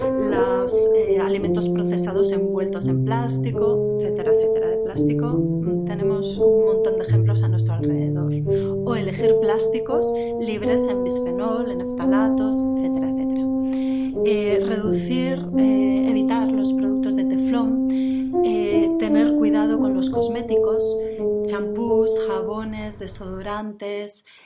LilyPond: \new Staff \with { instrumentName = "tuba" } { \time 4/4 \tempo 4 = 85 c'8 b8 a8 g8 f4 g4 | c4 gis4 a4 d8 e8 | f8 g8 a4 a,4 d4 | g4 a4 ais4 b4~ |
b4 c'2. | gis8 g8 f4 c'2~ | c'2 f'8 e'8 d'4 | c'8 ais8 a4 gis4 a4 | }